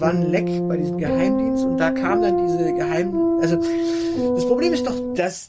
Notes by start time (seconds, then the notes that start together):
0.00 F3
1.05 C4
2.08 F4
3.11 E4
4.15 B3